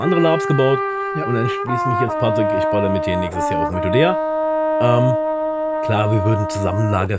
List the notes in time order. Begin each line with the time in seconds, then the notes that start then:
0.01 G4
1.67 F4
2.07 D#4
3.32 D4
3.72 D#4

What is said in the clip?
andere Labs gebaut. Ja. Und dann schließe mich jetzt, Patrick, ich baller mit dir nächstes Jahr auf Mythodea. Ähm, klar, wir würden zusammen ein Lager